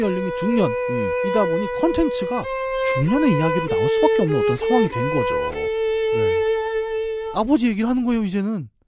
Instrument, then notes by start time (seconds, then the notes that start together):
violin
0.00 B4
2.43 C5
3.07 B4
3.67 A4
4.28 G#4
4.59 A4
4.91 B4
5.54 A4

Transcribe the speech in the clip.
연령이 중년이다 음. 보니 컨텐츠가 중년의 이야기로 나올 수밖에 없는 어떤 상황이 된 거죠. 네. 아버지 얘기를 하는 거예요, 이제는.